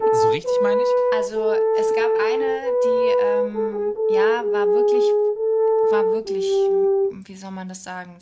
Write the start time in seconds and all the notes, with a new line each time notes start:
0.00 A4
0.44 B4
1.32 A4
2.62 B4
3.54 A4
3.72 G#4
3.95 A4
4.39 G#4
5.35 A4
6.25 G4